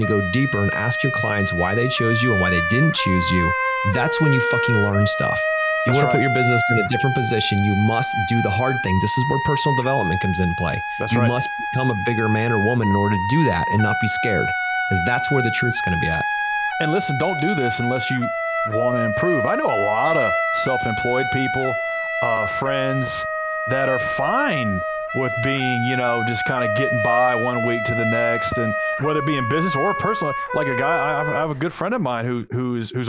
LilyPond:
\new Staff \with { instrumentName = "trumpet" } { \time 4/4 \tempo 4 = 61 dis''2 d''4 c''4 | ais'4 dis''4 f''4 g''4~ | g''4 ais''4 gis''2~ | gis''4 ais''4 fis''2 |
gis''4 fis''4. e''8 dis''4 | e''4 fis''4 e''4 dis''4~ | dis''4. e''8 fis''4 dis''4 | e''4 dis''8 cis''4. b'4 | }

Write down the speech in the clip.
to go deeper and ask your clients why they chose you and why they didn't choose you, that's when you fucking learn stuff. If you That's want to right. put your business in a different position, you must do the hard thing. This is where personal development comes in play. That's you right. must become a bigger man or woman in order to do that and not be scared because that's where the truth's going to be at. and listen, don't do this unless you want to improve. I know a lot of self-employed people, uh, friends that are fine with being, you know, just kind of getting by one week to the next, and whether it be in business or personal. Like a guy, I have, I have a good friend of mine who who's who's